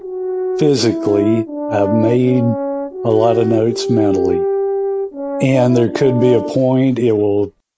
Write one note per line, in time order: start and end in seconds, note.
0.00 0.73 F#4
0.74 1.46 E4
1.46 2.19 D4
2.19 2.91 C#4
2.91 3.64 F#4
3.66 5.11 G4
5.11 5.48 C#4
5.51 5.67 D4
5.67 5.85 E4
5.86 6.59 D4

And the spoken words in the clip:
physically. I've made a lot of notes mentally. And there could be a point it will,